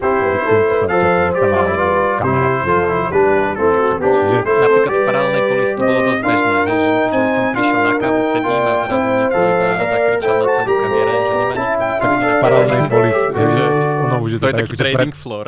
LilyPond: <<
  \new Staff \with { instrumentName = "trumpet" } { \time 4/4 \tempo 4 = 135 c''2 f''4 d''4~ | d''4 c''2 b'4 | a'4 g'4 c''4 d''4~ | d''4 dis''4 f''4 g''4 |
gis''4 f''4 g''2~ | g''4 f''2 g''8 a''8 | ais''2 a''8 g''8 f''4 | e''8 f''16 g''16 e''4 d''2 | }
  \new Staff \with { instrumentName = "horn" } { \time 4/4 g'4 a'8 b'8 c''2 | b'4 g'4 a'4 g'4 | e'8 fis'8 g'4 a'4 b'4~ | b'4 c''4 ais'2 |
c''4 ais'2 d''4 | c''2 d''4 c''4 | ais'8 c''8 d''4 e''4. d''8~ | d''4 cis''4 a'2 | }
  \new Staff \with { instrumentName = "trombone" } { \time 4/4 e'2 a'4 g'8 f'16 e'16 | f'4 e'4 f'8 e'8 d'4 | c'4 d'4 e'8 c'8 g'4~ | g'2 f'4 dis'4~ |
dis'4 f'4 dis'4 f'4 | e'4 a'4 ais'4 e'8 fis'8 | g'2 e'4 f'8 a'8 | ais'8 e'8 a'8 g'8 fis'2 | }
  \new Staff \with { instrumentName = "tuba" } { \time 4/4 c'8 b8 a4 f4 g4~ | g4 c4 f4 g4 | a4 b4 a4 g4~ | g4 c'4 d'4 dis'4 |
c'4 d'4 dis'4 ais4 | c'4 f4 ais4 a4 | g8 a8 ais8 b8 cis'4 d'4 | g4 a4 d2 | }
>>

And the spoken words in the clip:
Bitcoin, to sa často nestáva, alebo kamarát pozná, alebo, alebo nejaký Ako, Čiže... Napríklad v paralelnej polis to bolo dosť bežné, hej, že, že som prišiel na kávu, sedím a zrazu niekto iba zakričal na celú kaviareň, že nemá niekto Bitcoiny tak na paralelnej polis, hej, ono už je to, to je tak, taký akože trading pre, floor.